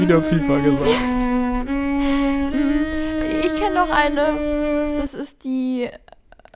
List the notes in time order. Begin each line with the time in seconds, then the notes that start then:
0.00 D#4
0.38 C#4
0.82 B3
1.66 C#4
2.51 D#4
4.22 D4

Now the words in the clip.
wieder FIFA gesagt. Hm, ich kenne noch eine. Das ist die.